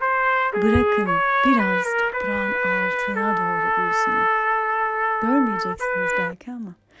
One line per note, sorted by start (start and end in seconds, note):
0.00 0.53 C5
0.53 1.06 G#4
1.06 1.58 C#5
1.59 1.84 B4
1.84 2.11 A#4
2.12 3.15 B4
3.15 5.78 A4
5.79 6.32 B4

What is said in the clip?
Bırakın biraz toprağın altına doğru büyüsün o. Görmeyeceksiniz belki ama